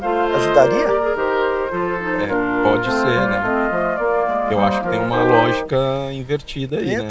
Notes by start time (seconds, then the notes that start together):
0.00 A3 F4 C5 F5
0.29 D#5
0.57 A#3 D5
0.85 G4 A#4
1.02 G#4
1.15 D#3 G4 C5
1.69 F3 F4 A4
2.00 D#4
2.27 A#2 D4 F4 A#4
2.82 A3 C4 C5
3.15 G3 A#3
3.41 A3 C4 D#5
3.70 F3 A3
3.96 A#3 D5
4.28 G#3
4.54 G3 D#4 C5
4.82 F3 F4 A#4
5.10 D#3 D#4 G4 C5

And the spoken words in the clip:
ajudaria? É, pode ser, né? Eu acho que tem uma lógica invertida aí, é, né?